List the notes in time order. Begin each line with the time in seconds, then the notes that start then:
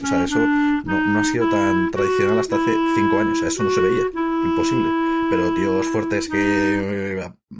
0.00 C#4
0.28 D4
0.85 D#4
1.37 E4
1.93 F#4
2.48 E4
3.55 F#4
4.13 E4
6.27 D#4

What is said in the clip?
O sea, eso no, no ha sido tan tradicional hasta hace cinco años. O sea, eso no se veía. Imposible. Pero tíos fuertes que eh,